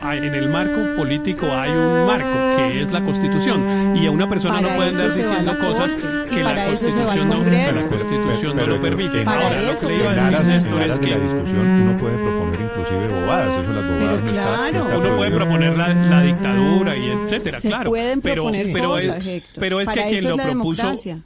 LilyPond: \new Staff \with { instrumentName = "cello" } { \time 4/4 \tempo 4 = 110 d'2~ d'8 c'8 b4 | c'4 g2.~ | g8 c'8 d'8 dis'8 d'8 dis'8 d'8 c'8 | ais8 gis8 g8 f8 dis8 gis4 cis8~ |
cis8 cis'8 b8 ais8 gis8 fis8 f8 dis8 | cis4 fis4 gis4 ais4 | c'4 cis'4 ais4 b4 | e4 f4 g4 gis4 | }